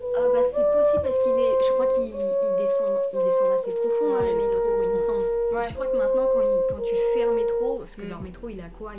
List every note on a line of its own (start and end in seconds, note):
0.00 0.52 B4
0.52 1.03 D5
1.03 2.07 C5
2.11 3.13 C#5
3.13 3.63 C5
3.63 5.72 A#4
5.75 6.77 C5
6.77 7.82 A#4